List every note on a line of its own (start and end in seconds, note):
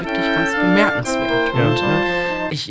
0.00 0.54 C#4
0.00 0.50 E4
0.00 1.02 A4
0.00 0.52 G5
0.52 1.04 D4
0.52 1.02 D4
0.52 1.02 F5
1.02 1.27 C4
1.02 1.52 E4
1.02 2.50 C5
1.02 1.54 G5
1.27 1.52 A#3
1.52 1.77 A3
1.52 2.27 F4
1.52 2.50 A5
1.81 2.05 G3
2.05 2.50 F3
2.29 2.50 D#4